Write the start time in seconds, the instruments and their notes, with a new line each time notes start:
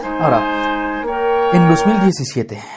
0.00 bassoon G#3, clarinet D#4, oboe C5, flute G#5
1.02 bassoon A#3, oboe C#5, flute G5
1.08 clarinet A#4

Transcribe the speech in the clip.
Ahora, en 2017,